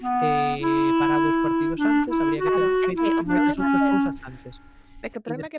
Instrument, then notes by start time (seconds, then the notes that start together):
clarinet
0.00 B3
0.59 E4
1.76 D4
2.07 E4
2.36 F#4
2.93 E4
3.25 D4
3.54 C#4